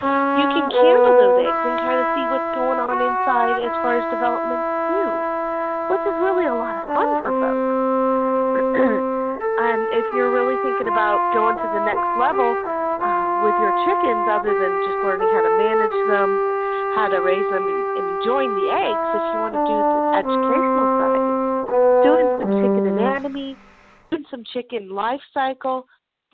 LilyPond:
\new Staff \with { instrumentName = "trombone" } { \time 4/4 \tempo 4 = 83 cis'4 b4 e'2 | fis'4 e'2.~ | e'4. d'8 c'2~ | c'4 a'4 g'4 f'4 |
e'8 f'8 g'8 e'8 f'2 | g'4 a'4 g'2~ | g'2 e'4 d'4 | c'2 b4 g4 | }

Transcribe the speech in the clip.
you can candle those eggs and kind of see what's going on inside as far as development too, which is really a lot of fun for folks. and if you're really thinking about going to the next level uh, with your chickens, other than just learning how to manage them, how to raise them, and, and enjoying the eggs, if you want to do the educational side, doing some chicken anatomy, doing some chicken life cycle,